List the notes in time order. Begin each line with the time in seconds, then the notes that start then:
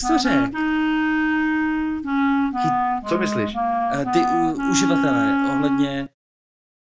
0.02 B3
0.23 C#4
0.52 D#4
2.03 C#4
2.52 B3
3.01 G#3
3.53 A#3
4.02 B3
4.55 C#4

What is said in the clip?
jsi to řek? Chy, Co myslíš? uh, ty uh, uživatelé ohledně,